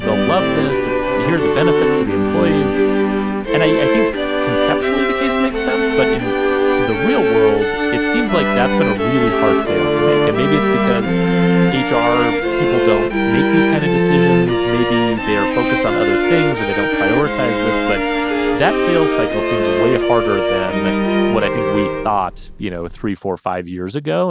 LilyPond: <<
  \new Staff \with { instrumentName = "violin" } { \time 4/4 \tempo 4 = 87 d''4 b'4 a'4 g'4~ | g'4 c''4 d''4 e''4 | fis''4 g''2 fis''4 | e''8 fis''16 g''16 e''4 d''4 e''4 |
f''2. g''4 | a''4 ais''4 a''8 g''8 f''4 | g''4 f''2 dis''4~ | dis''4 d''4 dis''4 c''4 | }
  \new Staff \with { instrumentName = "violin" } { \time 4/4 g'2 fis'4 d'4~ | d'4 a'4 g'2 | a'4 g'4 a'2 | b'4 a'8 g'8 f'4 g'4 |
a'4 ais'4 c''4 ais'4 | a'4 d''4 c''4. ais'8~ | ais'4 c''4 ais'8 gis'8 g'4 | c''4 ais'2. | }
  \new Staff \with { instrumentName = "viola" } { \time 4/4 b8 c'8 d'4. c'8 b4~ | b4 e'4 d'4 c'4~ | c'4 d'4 a4 d'4~ | d'4 cis'4 a4 ais4 |
c'4 d'4 f'4 e'4 | f'2 dis'4 f'4 | dis'8 d'8 dis'4 d'4 dis'4 | f'2 dis'8 f'8 g'4 | }
  \new Staff \with { instrumentName = "cello" } { \time 4/4 g,8 a,8 b,8 c8 d4 g,4 | g4 a4 b4 c'4 | a4 b4 cis'4 d'4 | g4 a4 d4 g4 |
f4 ais4 a4 g4 | f4 ais4 c'4 d'4 | dis'4 gis4 ais4 c'8 ais8 | a4 ais4 g4 dis4 | }
>>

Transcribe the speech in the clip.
They'll love this. It's here are the benefits to the employees. And I, I think conceptually the case makes sense, but in the real world, it seems like that's been a really hard sale to make. And maybe it's because HR people don't make these kind of decisions. Maybe they're focused on other things or they don't prioritize this. But that sales cycle seems way harder than what I think we thought, you know, three, four, five years ago.